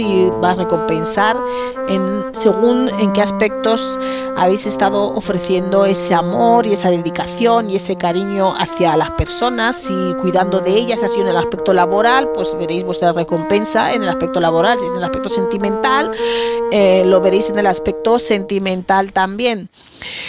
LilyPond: \new Staff \with { instrumentName = "bassoon" } { \time 4/4 \tempo 4 = 104 a,4 a4 b4 c'4 | a4 g4 c'2 | c4 f2.~ | f2 f'4 e'4 |
f'4 c'4 f4 ais4 | dis2. dis'4 | c'4 b4 c'8 ais8 a4 | ais4 dis2. | }